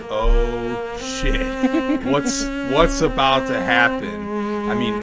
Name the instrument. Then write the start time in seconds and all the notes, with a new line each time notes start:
cello
0.00 A#3
1.00 C4
2.03 C#4
3.06 C4
4.02 G#3